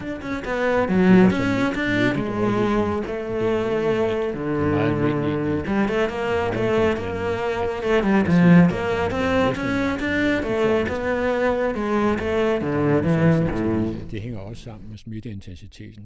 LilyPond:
\new Staff \with { instrumentName = "cello" } { \time 4/4 \tempo 4 = 138 d'8 cis'8 b4 fis4 cis'4 | d'4 gis2 a4~ | a2 d2~ | d4 g8 a8 ais4 a4 |
ais2 a8 g8 f4 | ais4 c'4 cis'4 d'4 | a4 b2 gis4 | a4 d4 e4 a,4 | }